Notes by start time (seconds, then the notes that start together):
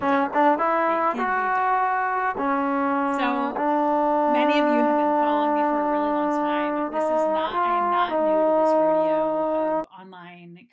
0.00 C#4
0.34 D4
0.58 E4
1.18 F#4
2.37 C#4
3.56 D4
6.92 D#4
7.51 F4
8.09 D#4